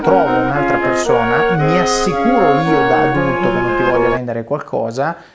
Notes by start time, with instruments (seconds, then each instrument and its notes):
0.00 bassoon A#3, clarinet C#4, oboe A#4, flute F#5
0.23 bassoon C4, clarinet D#4
0.52 bassoon C#4, clarinet F4, oboe G#4, flute F5
0.80 bassoon C4, flute D#5
1.04 bassoon A#3, clarinet A#4, oboe C#5, flute F#5
1.57 bassoon C4, clarinet G#4, oboe D#5
2.07 bassoon C#4, oboe C#5, flute F5
2.36 bassoon C4
2.62 bassoon A#3, clarinet C#4, flute F#5
2.88 clarinet D#4
3.12 bassoon F3, clarinet F4, flute G#5
3.39 bassoon F#3
3.65 bassoon G#3, oboe C5
3.92 bassoon A#3, oboe C#5